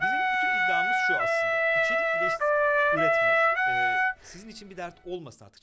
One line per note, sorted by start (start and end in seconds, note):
0.00 1.19 F#5
1.19 2.38 E5
2.40 2.96 D5
2.96 3.55 E5
3.55 4.15 F#5